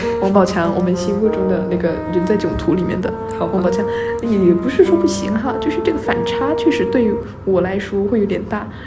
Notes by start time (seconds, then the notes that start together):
0.00 A#3
0.32 G#3
0.61 G3
0.92 F3
1.21 D#3
1.82 D#4
3.01 A3
3.64 A#3
4.21 G#3
4.83 G3
5.43 A3
6.03 A#3